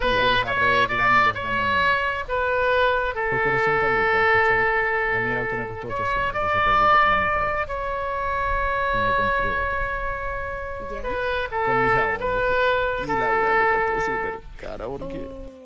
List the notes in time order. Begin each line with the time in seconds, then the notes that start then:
0.00 B4
0.46 C#5
0.88 D5
1.34 C#5
2.28 B4
3.14 A4
5.88 C#5
6.33 D5
7.67 C#5
11.03 B4
11.51 A4
12.20 B4
13.07 A4